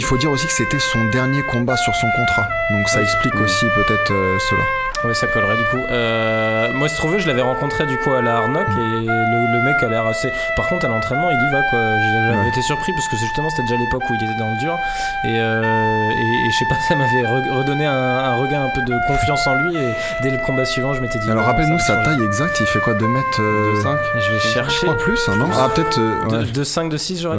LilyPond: \new Staff \with { instrumentName = "trumpet" } { \time 4/4 \tempo 4 = 73 c''2 f''4 e''4 | d''4 c''4 d''4 e''4~ | e''4 a'2 f''4 | e''4. f''8 g''4 a''4~ |
a''4 g''2 a''4~ | a''4 g''2 f''4 | e''2 f''4 d''4 | c''4 d''4 ais'4 a'4 | }